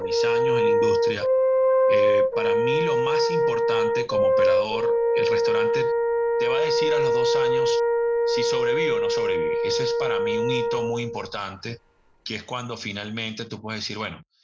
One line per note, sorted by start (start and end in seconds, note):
0.00 1.18 A#4
1.19 2.32 C5
2.32 4.08 A#4
4.09 4.68 C5
4.70 11.32 A#4